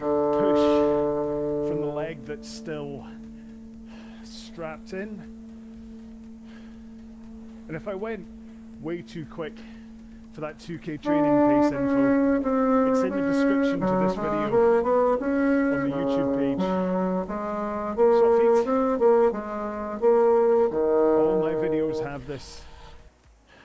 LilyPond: \new Staff \with { instrumentName = "bassoon" } { \time 4/4 \tempo 4 = 87 d2. a4~ | a1~ | a1~ | a1 |
d'4 cis'4 c'4 cis'4 | fis8 gis8 ais8 b8 cis'4 cis4 | fis4 gis4 ais4 c'8 ais8 | gis4 ais4 dis2 | }